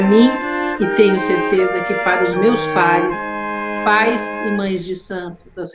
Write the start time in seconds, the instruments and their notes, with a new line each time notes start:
0.00 cello C4, horn D#4, trumpet C5 A5
0.39 cello D4, horn F4
0.77 cello D#4, horn G4, trumpet A#4 G5
1.16 horn G#4, trumpet C5
1.55 cello A#3, horn A#4, trumpet D5 F5
2.32 cello D#3, trumpet C#5 G5
3.09 cello G#3, horn D#4, trumpet C5 G#5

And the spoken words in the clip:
mim e tenho certeza que para os meus pares, pais e mães de santo das